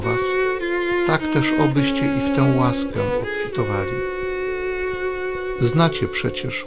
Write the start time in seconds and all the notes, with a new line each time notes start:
0.03 F#4
0.60 F4
1.19 D#4
1.75 C#4
2.95 B3
3.23 G#4
3.52 F#4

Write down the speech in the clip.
Was, tak też obyście i w tę łaskę obfitowali. Znacie przecież